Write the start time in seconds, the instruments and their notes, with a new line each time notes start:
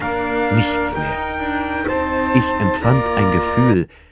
0.00 double bass A#3, cello D4, saxophone A#4, trumpet F5
0.93 cello D#4, double bass D#4, trumpet G5
1.38 double bass D4
1.86 double bass C4, saxophone C5, trumpet A5
2.81 double bass A#3, cello F4, saxophone D5, trumpet A#5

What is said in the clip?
nichts mehr. Ich empfand ein Gefühl